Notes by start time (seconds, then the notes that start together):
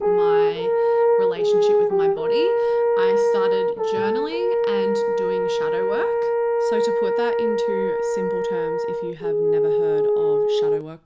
0.00 G#4
0.55 A#4
1.36 G#4
1.90 G4
2.16 A#4
3.77 A4
4.30 A#4
9.20 G#4